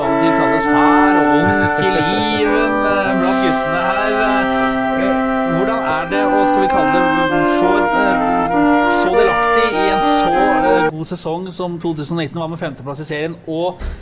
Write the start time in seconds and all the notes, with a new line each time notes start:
0.00 C#4 E4 A4 E5
0.62 D4 F#5
2.42 B3 G4 D5
3.03 C4 E5
4.24 C3
4.87 C4
6.07 B3 D4 G5
6.67 C4 D#4 C5
7.28 D4 F4 F5
7.61 A#4
7.89 C4 D#4
8.19 A4
8.49 D4 A#4
8.82 F4
9.11 A#3 A#4 D5
9.70 D#4 D#5 G5
10.00 D4
10.30 C4 D#4 G#4
10.62 A#3 A#4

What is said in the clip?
av og til kalles far og onkel Iven eh, blant guttene her. Eh, Hvordan er det å skal vi kalle det, få eh, så delaktig i en så god sesong som 2019 var med femteplass i serien, og